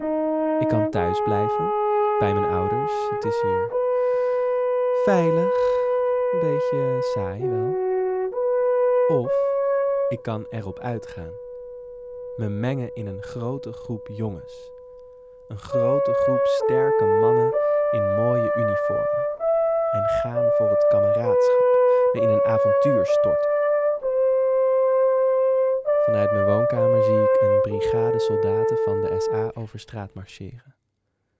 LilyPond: \new Staff \with { instrumentName = "horn" } { \time 4/4 \tempo 4 = 65 dis'4 gis'2~ gis'8 ais'8 | b'1 | fis'4 b'4 cis''4 b'4~ | b'1~ |
b'4 cis''4 a'4 d''4~ | d''4 e''4 d''4 b'4 | cis''4 d''4 c''2 | d''4 c''4 a'2 | }